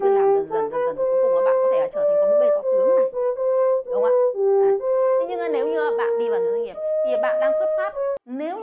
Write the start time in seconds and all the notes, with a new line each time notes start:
0.00 G4
0.49 A4
0.71 B4
0.96 C5
1.93 D5
2.62 C5
3.12 B4
3.36 C5
3.86 B4
4.34 G4
4.79 C5
5.28 A#4
6.73 D#5
7.93 C#5